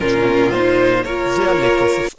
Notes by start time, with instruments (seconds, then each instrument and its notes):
0.00 cello A#2, viola C#4, violin F4 A#4
0.51 viola D#4, violin C5
1.04 cello A#3, viola F4, violin A#4 C#5